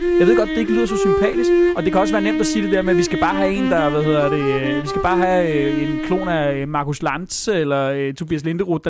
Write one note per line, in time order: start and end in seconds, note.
0.00 0.44 F4
0.44 0.66 D#4
0.66 0.87 F4
0.87 1.32 G4
1.33 1.75 F4
1.75 2.85 D#4
2.85 3.07 F4
3.07 3.29 D#4
3.30 3.52 D4
3.55 3.76 C4
3.76 3.98 D4
3.99 4.20 D#4
4.20 4.40 G4
4.40 4.62 G#4
4.62 4.84 D4
4.84 5.07 G4
5.07 5.29 F4
5.29 6.62 D#4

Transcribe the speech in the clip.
Jeg ved godt, det ikke lyder så sympatisk, og det kan også være nemt at sige det der med, at vi skal bare have en, der, hvad hedder det, uh, vi skal bare have uh, en klon af Markus Lanz eller øh, Tobias Linderoth, der